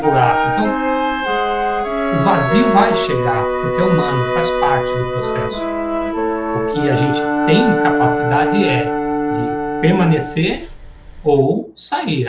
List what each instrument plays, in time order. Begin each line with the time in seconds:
0.00 bassoon D#4, clarinet D#4, oboe A#4, flute G5
0.62 bassoon C4, oboe C5, flute G#5
1.24 bassoon G#3, clarinet G#4, flute F#5
1.83 bassoon C#4, oboe C#5, flute E5
2.46 bassoon A#3, clarinet F#4
3.06 bassoon B3, oboe B4, flute D#5
5.20 bassoon A3
5.50 bassoon G#3, clarinet E4, flute E5
6.12 bassoon A3, oboe A4, flute C#5
6.71 bassoon D3, clarinet D4, flute F#5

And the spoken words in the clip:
buraco. Então, o vazio vai chegar, porque é humano, faz parte do processo. O que a gente tem capacidade é de permanecer ou sair.